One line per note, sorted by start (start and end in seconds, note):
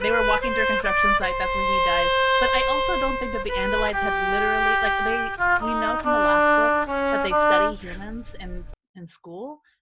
0.00 0.41 B4
0.41 0.83 C5
0.83 1.21 D5
1.21 3.44 C5
3.48 3.91 B4
3.92 5.38 G4
5.38 5.59 F4
5.60 6.02 D#4
6.04 6.86 D4
6.86 7.29 C#4
7.30 7.72 D4